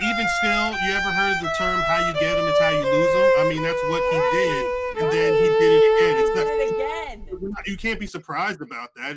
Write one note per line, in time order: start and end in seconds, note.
0.00 0.71 F5
0.72 1.42 G5
1.43 2.14 E5
2.14 2.83 D5
2.83 3.53 C5
3.56 4.94 B4
4.94 7.06 A4